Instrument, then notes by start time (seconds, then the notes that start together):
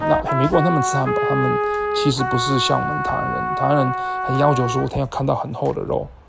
trombone
0.00 D#4
0.27 E4
0.53 F#4
1.05 G#4
2.18 F#4